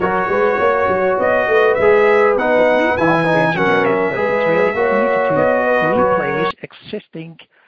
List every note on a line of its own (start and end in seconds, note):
0.00 0.27 F#3
0.00 1.80 F#4
0.00 0.29 A#4
0.00 1.18 C#5
0.29 0.58 G#3
0.29 0.58 B4
0.58 0.87 A#3
0.58 1.47 C#5
0.87 1.17 F#3
1.18 1.47 B3
1.18 1.74 D#5
1.47 1.76 A3
1.47 3.56 B4
1.74 2.36 G#3
1.74 2.33 E5
1.81 2.38 G#4
2.36 2.95 B3
2.36 2.98 D#4
2.36 2.97 F#5
2.97 3.54 E3
2.97 3.25 E4
2.97 3.56 G#5
3.25 3.54 D#4
3.54 4.14 F#3
3.54 4.15 C#4
3.54 4.14 A#4
3.54 3.85 F#5
3.85 5.33 E5
4.14 4.74 G#3
4.14 4.74 G#4
4.14 4.73 B4
4.74 5.33 A#3
4.74 6.51 F#4
4.74 5.64 C#5
5.35 5.94 B3
5.35 5.94 D#5
5.64 6.23 B4
5.95 6.51 F#3
5.95 6.51 C#5
6.24 6.51 A#4